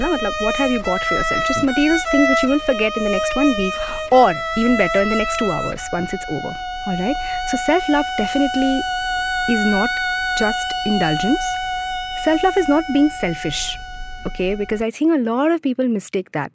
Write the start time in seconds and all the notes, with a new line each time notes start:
0.00 D#5
0.84 E5
1.67 F#5
2.05 E5
2.46 D#5
4.11 E5
5.76 F#5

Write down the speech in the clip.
Na? Matlab, what have you got for yourself? Just hmm. materials, things which you will forget in the next one week, or even better, in the next two hours once it's over. All right. So self love definitely is not just indulgence. Self love is not being selfish. Okay, because I think a lot of people mistake that.